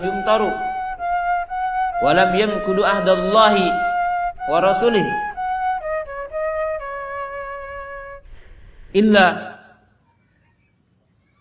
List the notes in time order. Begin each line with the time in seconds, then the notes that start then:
0.00 F#5
0.97 F5
1.47 F#5
1.91 F5
2.43 D#5
3.36 F5
4.37 F#5
4.84 G#5
5.34 F#5
5.80 D#5
6.05 C#5
6.30 D#5
6.79 C#5